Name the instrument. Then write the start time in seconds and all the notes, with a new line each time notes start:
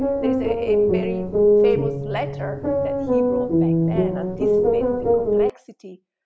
tuba
0.00 C#4
0.21 C4
0.44 A#3
0.66 G#3
0.88 F#3
1.33 G#3
1.75 C#3
2.63 C#4
3.07 B3
3.49 E3
3.95 F#3
4.40 G#3
4.63 A#3
4.80 B3
5.04 A#3
5.25 G#3